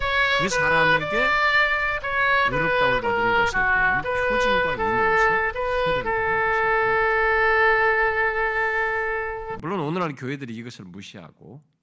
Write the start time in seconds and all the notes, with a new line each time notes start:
0.00 C#5
0.50 B4
0.99 D5
2.02 C#5
2.51 B4
3.02 A#4
3.52 F#4
4.03 B4
4.77 A4
5.54 B4
6.04 A4